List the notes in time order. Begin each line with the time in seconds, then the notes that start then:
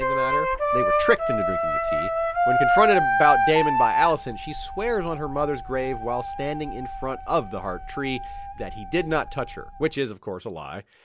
0.00 C5
0.58 D5
1.18 E5
2.34 F5
2.93 G5
3.53 A5
4.11 G5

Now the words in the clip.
in the matter. They were tricked into drinking the tea. When confronted about Daemon by Alicent, she swears on her mother's grave while standing in front of the heart tree that he did not touch her, which is, of course, a lie.